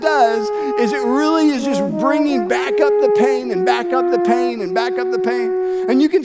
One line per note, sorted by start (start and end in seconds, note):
0.01 1.53 G#4
1.56 1.90 C#4
1.90 2.28 D#4
2.29 2.46 F4
2.46 2.65 F#4
2.65 3.41 G#4
3.42 3.79 F#4
3.79 4.55 F4
4.56 6.08 F#4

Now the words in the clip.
does is it really is just bringing back up the pain and back up the pain and back up the pain. And you can